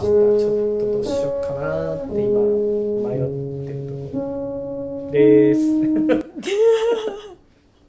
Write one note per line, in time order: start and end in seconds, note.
0.00 1.03 G#3
1.05 2.09 C#4
2.09 3.12 G#3
3.12 4.12 C#3
4.12 5.15 C#4
5.15 6.19 D#4